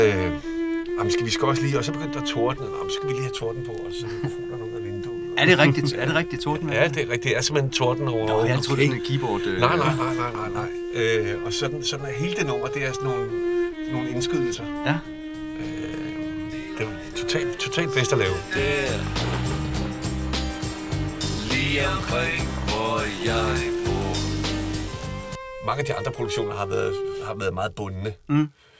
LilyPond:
\new Staff \with { instrumentName = "viola" } { \time 4/4 \tempo 4 = 70 d'8 e'8 f'8 e'8 d'4 g'4 | f'1~ | f'4 e'4 f'4. e'8 | f'2 gis'4 g'8 f'8 |
dis'8 f'8 d'8 dis'2~ dis'8 | f'8 g'4 dis'2~ dis'8~ | dis'2. f'4 | dis'4 c''4 ais'8 gis'8 g'4 | }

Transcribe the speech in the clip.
Øh, jamen skal vi skal også lige... Og så begyndte der torden. Jamen, så skal vi lige have torden på, og så mikrofonerne ud af vinduet. Er det rigtigt? Er det rigtigt, torden? Ja, det er rigtigt. Det er simpelthen torden over... Nå, jeg troede, det et keyboard, øh. Nej, nej, nej, nej, nej, nej. Øh, og sådan, sådan er hele det nummer, det er sådan nogle, sådan nogle indskydelser. Ja. Øh, det var totalt, totalt fest at lave. Der, lige omkring, hvor jeg bor. Mange af de andre produktioner har været, har været meget bundne. Mm.